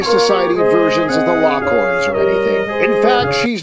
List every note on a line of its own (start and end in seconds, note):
0.00 0.54 A#3
0.00 0.28 F4
0.00 0.56 A#4
0.00 0.53 C#5
0.28 0.55 G4
0.54 1.07 G#3
0.54 2.13 G#4
0.54 1.08 C5
0.54 1.08 D#5
1.07 1.60 C4
1.07 1.62 D#5
1.07 1.61 F#5
1.61 2.15 C#4
1.61 2.68 C#5
1.61 2.13 F5
2.13 2.65 G3
2.13 2.66 A#4
2.13 3.19 D#5
2.65 3.18 G#3
2.65 3.46 G#4
2.65 3.22 C5
3.20 3.46 C#3
3.20 3.46 C#5
3.20 3.46 F5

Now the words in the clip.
society versions of the Lockhorns or anything. In fact, she's